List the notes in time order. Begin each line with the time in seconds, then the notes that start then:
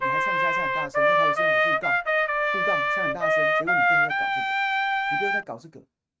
0.00 C5
0.94 D5
1.36 D#5
1.82 F5
2.05 D#5
2.27 D5
3.19 D#5
3.66 F5
4.09 G5